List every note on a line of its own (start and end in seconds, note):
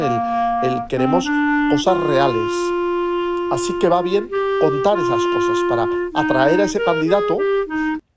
0.00 0.87 A#3
0.95 1.23 C4
1.23 1.83 D4
1.83 4.28 F4
4.29 4.90 G4
4.91 6.11 F4
6.11 6.72 D#4
6.75 7.05 A#4
7.05 7.36 G#4
7.36 7.66 G4
7.66 7.96 D#4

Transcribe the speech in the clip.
El, el queremos cosas reales. Así que va bien contar esas cosas para atraer a ese candidato